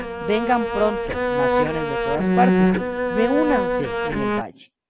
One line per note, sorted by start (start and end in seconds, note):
0.00 1.10 A#3
1.13 1.67 B3
1.67 2.19 A#3
2.19 2.74 F#3
2.77 3.84 B3
3.84 4.12 A#3
4.14 4.41 G#3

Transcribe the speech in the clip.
Vengan pronto, naciones de todas partes, reúnanse en el valle.